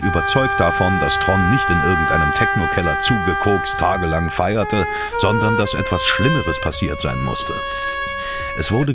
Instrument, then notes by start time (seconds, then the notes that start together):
oboe
0.00 G4
4.59 G#4
5.11 A#4
5.63 C5
6.71 C#5